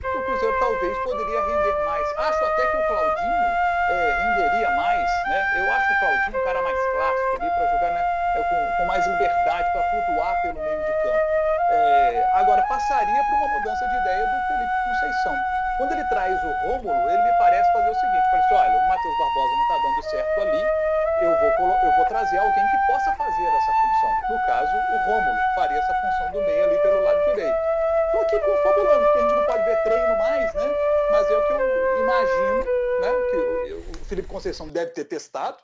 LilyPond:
\new Staff \with { instrumentName = "flute" } { \time 4/4 \tempo 4 = 57 c''4 d''4 dis''4 f''4~ | f''4 g''4 c''4 f''4~ | f''2 dis''4 f''8 fis''8 | gis''4 fis''2. |
f''4 fis''4 ais''4 dis''4 | e''8 fis''8 g''4 a''4 fis''4~ | fis''4 d''4 e''4 d''4 | e''4 d''4 c''4 b'4 | }